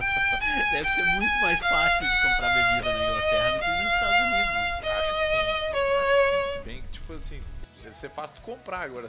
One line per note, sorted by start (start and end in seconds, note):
0.00 0.40 G5
0.40 0.81 G#5
0.83 1.20 G5
1.20 1.60 G#5
1.61 2.01 F5
2.01 2.41 F#5
2.41 2.81 F5
2.82 3.61 D#5
3.61 4.82 F5
4.83 5.73 D#5
5.73 6.63 C#5